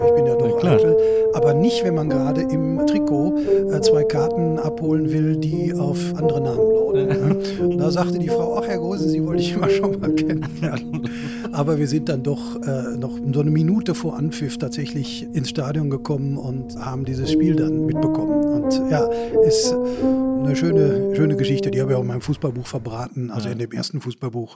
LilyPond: \new Staff \with { instrumentName = "tuba" } { \time 4/4 \tempo 4 = 87 ais4 a4 ais4 c'4 | d'4 g8 a8 ais4 dis4 | f4 ais8 a8 g4 f4 | ais4 dis8 f8 g8 dis8 ais4~ |
ais1~ | ais1~ | ais4 dis4 dis'8 d'8 c'8 ais8 | a8 b8 c'4 g2 | }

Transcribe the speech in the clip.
Ich bin ja doch klar. eitel. Aber nicht, wenn man gerade im Trikot äh, zwei Karten abholen will, die auf andere Namen lauten. ne? Und da sagte die Frau, ach Herr Gosen, Sie wollte ich immer schon mal kennenlernen. Aber wir sind dann doch äh, noch so eine Minute vor Anpfiff tatsächlich ins Stadion gekommen und haben dieses Spiel dann mitbekommen. Und ja, ist eine schöne, schöne Geschichte. Die habe ich auch in meinem Fußballbuch verbraten, also in dem ersten Fußballbuch.